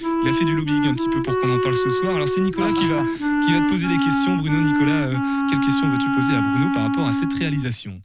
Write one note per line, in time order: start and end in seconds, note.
0.00 0.63 E4
0.63 0.95 D4
0.95 1.25 E4
1.25 2.52 F#4
2.53 3.17 E4
3.17 3.79 D4
3.79 4.43 C#4
4.43 5.07 D4
5.10 7.65 C#4